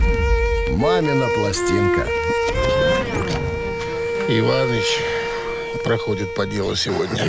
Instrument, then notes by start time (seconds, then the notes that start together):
violin
0.00 A#4
0.79 A4
1.01 A#4
1.55 F4
2.05 A#4
2.53 C5
3.04 A#4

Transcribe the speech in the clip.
Мамина пластинка. Иваныч проходит по делу сегодня.